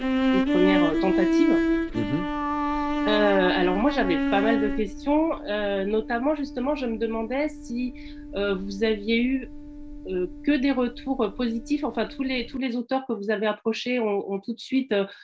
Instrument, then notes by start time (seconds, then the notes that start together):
viola
0.00 C4
0.46 D4
0.92 E4
1.94 D4
3.85 C#4
4.81 D4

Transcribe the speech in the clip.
une première tentative. Mm-hmm. alors moi j'avais pas mal de questions, notamment justement je me demandais si vous aviez eu euh, que des retours positifs. Enfin, tous les, tous les auteurs que vous avez approchés ont, tout de suite euh,